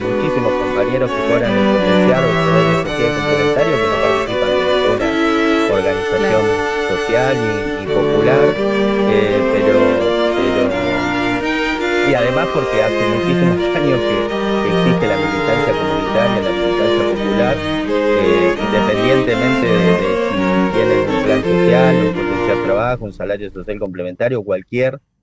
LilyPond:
<<
  \new Staff \with { instrumentName = "violin" } { \time 4/4 \tempo 4 = 84 b'4. cis''8 d''4 e''4 | fis''4 e''4 d''4 e''4 | fis''2. d''4~ | d''4 c''4 d''8 dis''8 f''4 |
g''8 f''8 dis''2 d''4 | dis''4 f''4 dis''4 d''4 | dis''4 c''8 cis''8 dis''4 f''8 dis''8 | cis''4 c''8 cis''16 dis''16 c''4 ais'4 | }
  \new Staff \with { instrumentName = "violin" } { \time 4/4 fis'2 b'4 cis''4 | d''4 cis''4 b'4 a'4~ | a'2. fis'4 | g'4. f'4. ais'4~ |
ais'4 c''2 ais'4~ | ais'1~ | ais'4 gis'4 ais'8 g'8 c''4~ | c''8 ais'4 a'16 g'16 a'4 f'4 | }
  \new Staff \with { instrumentName = "viola" } { \time 4/4 d'4. cis'8 b8 d'8 g'4 | a'4. g'8 fis'4 e'4 | d'2. a4 | ais4 c'4 ais8 c'8 d'4 |
dis'8 f'8 g'4 f'2 | g'4 gis'4. g'8 f'4 | dis'4. f'8 ais8 dis'8 c'8 ais16 a16 | ais8 cis'8 fis'8 c'8 f'8 dis'8 d'4 | }
  \new Staff \with { instrumentName = "cello" } { \time 4/4 b4. a8 g8 fis8 e4 | d4 a4 b4 cis'4 | d'2. d4 | g4 a4 ais4 ais,4 |
dis'8 d'8 c'8 ais8 gis8 f8 ais8 gis8 | g8 f8 dis8 d8 dis8 g8 ais8 gis8 | g8 dis8 gis4 g8 c'8 a8 f8 | ais8 fis8 dis4 f4 ais,4 | }
>>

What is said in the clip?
muchísimos compañeros que cobran el potencial o el salario social complementario que no participan de ninguna organización social y, popular, eh, pero pero y además porque hace muchísimos años que, que existe la militancia comunitaria, la militancia popular, Mm. eh, independientemente de, de si tienen un plan social o un potencial trabajo, un salario social complementario, cualquier